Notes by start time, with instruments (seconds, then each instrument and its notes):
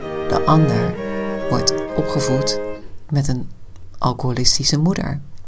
0.00 cello D#3, horn A#3, viola G4, violin D#5
0.46 cello F3, viola G#4
0.93 cello G3, horn D#4, viola A#4, violin C#5
1.40 cello D#3, viola G4
1.87 cello G#3, viola G#4, violin C5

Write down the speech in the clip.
De ander wordt opgevoed met een alcoholistische moeder.